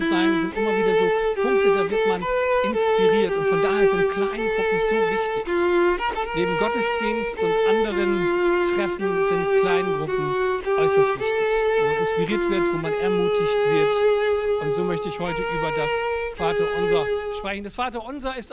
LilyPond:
\new Staff \with { instrumentName = "violin" } { \time 4/4 \tempo 4 = 110 e'4 a'4. g'4 a'8 | b'4 a'4 g'2 | a'2 f'4 ais'16 a'16 ais'8~ | ais'4. a'4 f'4.~ |
f'8 g'2 fis'4 g'8~ | g'8 a'2 f'4 gis'8~ | gis'1 | ais'2 gis'2 | }